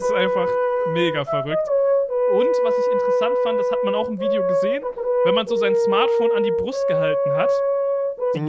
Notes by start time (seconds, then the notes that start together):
0.00 B4
1.26 E5
1.49 D#5
1.67 C#5
2.08 B4
4.18 C#5
4.82 B4
4.96 A#4
5.03 B4
5.46 A#4
6.70 C#5
8.18 B4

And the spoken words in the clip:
ist einfach mega verrückt. Und was ich interessant fand, das hat man auch im Video gesehen, wenn man so sein Smartphone an die Brust gehalten hat, die mhm.